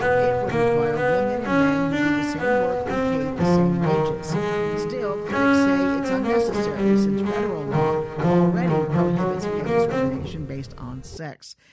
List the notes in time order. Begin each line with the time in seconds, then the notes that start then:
0.00 B3
0.50 A#3
0.96 B3
1.45 C#4
1.91 D4
2.38 B3
2.89 C4
3.38 F3
3.84 D#3
4.32 G#3
5.32 C#4
6.03 C4
6.23 A#3
6.53 G#3
6.77 G3
7.24 G#3
7.73 D#3
8.22 F3
8.68 D#3
8.93 F3
9.17 F#3
9.41 G#3
9.66 A#3
9.91 C4